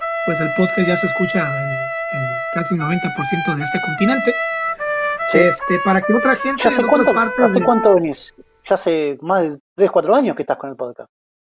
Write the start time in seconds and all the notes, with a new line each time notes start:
0.00 E5
2.78 F#5
3.16 G5
3.59 F#5
3.98 E5
4.79 D5
5.18 E5
5.59 C#5
6.01 D5
6.37 C#5
6.60 B4
7.59 A4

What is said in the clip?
pues el podcast ya se escucha en, en casi el 90% de este continente. Sí. Este, para que otra ¿Ya gente hace en otras cuánto, partes hace de, cuánto venís? Ya hace más de 3, 4 años que estás con el podcast.